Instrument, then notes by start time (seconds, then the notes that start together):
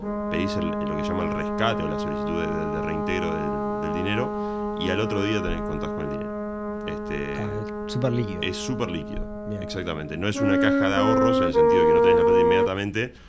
bassoon
0.00 G#3
10.33 C#4
10.94 C4
11.53 A#3